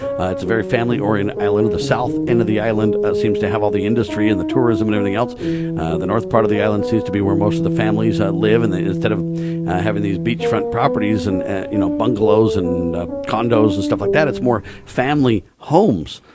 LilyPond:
\new Staff \with { instrumentName = "tuba" } { \time 4/4 \tempo 4 = 133 cis'4 fis4 cis4 gis4 | cis8 dis8 f8 fis8 gis2~ | gis4 dis'4 e'4 b4 | e4 fis4 gis8 ais8 b4 |
e1~ | e2. ais4 | b4 cis'4 d'4 a4 | b4 cis'4 d'4 g4 | }